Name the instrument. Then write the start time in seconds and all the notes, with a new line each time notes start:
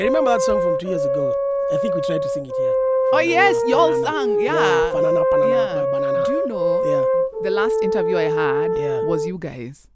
horn
0.00 C5
0.84 C#5
2.48 C5
3.27 A#4
4.09 G#4
4.49 A#4
4.89 C5
5.68 C#5
6.50 C5
7.32 A4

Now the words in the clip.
I remember that song from two years ago. I think we tried to sing it here. Oh yes, y'all sang, yeah. banana, banana, Yeah. banana. Do you know? Yeah. The last interview I had Yeah. was you guys.